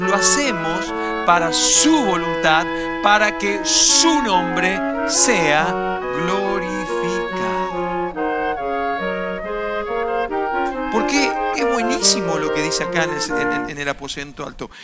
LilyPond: <<
  \new Staff \with { instrumentName = "flute" } { \time 4/4 \tempo 4 = 140 cis''4 e''4 fis''2 | gis''1~ | gis''4 a''4 gis''8 fis''8 e''4 | gis''4 fis''4 gis''2~ |
gis''4 ais''4 gis''4 fis''4 | f''4 dis''2 f''4 | g''4 gis''4 g''4 f''4 | dis''8 d''8 c''2 ais'4 | }
  \new Staff \with { instrumentName = "oboe" } { \time 4/4 a'4 b'4 cis''4 b'4~ | b'1~ | b'4 cis''4 gis'4. ais'8 | b'4 ais'4 dis''4 cis''4~ |
cis''2. c''4 | cis''2 c''4 cis''8 c''8 | ais'4 c''4 ais'8 c''8 d''8 c''8 | ais'2~ ais'8 a'8 f'4 | }
  \new Staff \with { instrumentName = "clarinet" } { \time 4/4 fis'4 e'2 dis'4 | e'1~ | e'2 dis'4 cis'8 dis'8 | f'4 fis'2 f'8 dis'8 |
f'4 fis'4 f'4 dis'4 | gis'4 ais'4 gis'2 | g'8 f'8 dis'8 f'8 g'8 gis'8 ais'8 f'8 | g'2 f'8. dis'16 d'4 | }
  \new Staff \with { instrumentName = "bassoon" } { \time 4/4 fis4 gis4 a4 b4 | e2. e'4 | dis'4 cis'4 c'4 cis'4 | cis4 fis4 b2 |
ais4 fis4 f4 dis4 | cis4 fis4 gis4 ais4 | dis'8 cis'8 c'8 d'8 dis'4 ais8 a8 | g8 f8 dis4 f4 ais,4 | }
>>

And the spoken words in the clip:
lo hacemos para su voluntad, para que su nombre sea glorificado. Porque es buenísimo lo que dice acá en el, aposento alto.